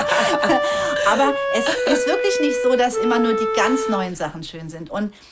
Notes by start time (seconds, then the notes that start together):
0.00 D5
1.17 C#5
1.74 B4
2.92 A4